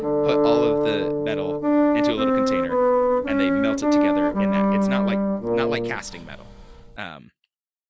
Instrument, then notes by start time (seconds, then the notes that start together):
bassoon
0.00 D3
1.60 D4
2.15 C4
2.68 B3
3.23 C#4
3.81 D4
4.33 G3
5.40 A#2